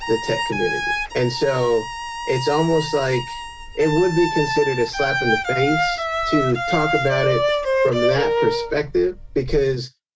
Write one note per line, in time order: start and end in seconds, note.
0.00 0.52 A#5
0.52 1.06 G#5
1.10 3.79 A#5
3.79 4.88 A5
4.93 5.44 G5
5.44 5.98 F5
5.98 6.52 E5
6.55 7.09 F5
7.09 7.64 D5
7.64 7.91 C5
7.93 8.16 D5
8.16 8.70 A#4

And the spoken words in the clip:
the tech community. And so it's almost like it would be considered a slap in the face to talk about it from that perspective because